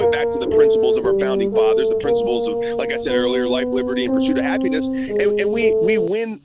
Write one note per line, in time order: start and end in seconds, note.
0.00 0.49 A#3
0.50 1.01 A3
1.02 1.52 G3
1.52 2.02 A3
2.04 3.05 A#3
3.07 4.06 B3
4.06 5.08 C4
5.08 5.58 G#3
5.59 6.08 A3